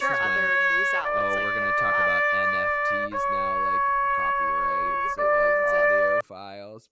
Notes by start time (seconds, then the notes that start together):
0.00 C#5
1.03 D5
3.12 C#5
5.17 D5